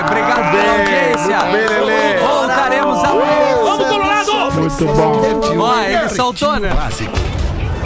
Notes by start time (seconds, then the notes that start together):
0.00 D4
1.62 E4
1.87 D4
2.15 E4
2.66 D4
4.30 C#4
4.82 A3